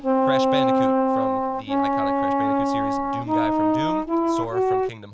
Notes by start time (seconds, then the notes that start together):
0.00 C4
1.63 C#4
3.24 D#4
4.04 E4
4.49 F#4